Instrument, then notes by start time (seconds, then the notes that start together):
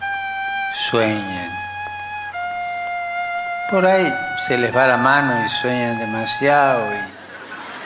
trumpet
0.00 G5
0.74 G#5
2.32 F5
3.90 F#5
4.71 A5
5.50 G#5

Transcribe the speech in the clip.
sueñen. Por ahí se les va la mano y sueñan demasiado